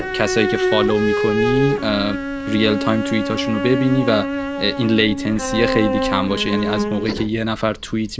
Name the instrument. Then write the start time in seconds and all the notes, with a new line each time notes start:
cello
0.00 F#4
0.88 G#4
1.77 C#4
5.37 C4
6.27 G#3